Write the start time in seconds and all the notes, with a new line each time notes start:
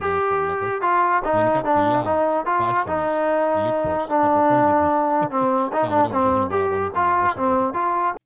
0.00 G4
0.81 F4
1.24 D#4
1.64 D4
2.04 D#4
2.45 F4
2.86 D#4
4.08 D4
5.30 C4
5.72 D#4
5.89 D4
6.12 C4
6.50 G4
6.95 F4
7.36 C4
7.73 F4